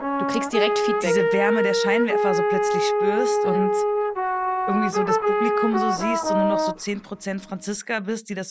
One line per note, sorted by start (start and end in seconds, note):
0.00 0.52 C#4
0.52 1.04 G#4
1.05 2.08 A#4
2.08 4.15 G#4
4.15 4.93 F#4
4.93 5.06 G#4
5.07 5.20 A4
5.22 5.72 G#4
5.72 5.99 F#4
5.99 6.23 E4
6.23 6.76 D#4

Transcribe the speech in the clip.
Du kriegst direkt Feedback. diese Wärme der Scheinwerfer so plötzlich spürst Ja. und irgendwie so das Publikum so siehst und nur noch so 10% Franziska bist, die das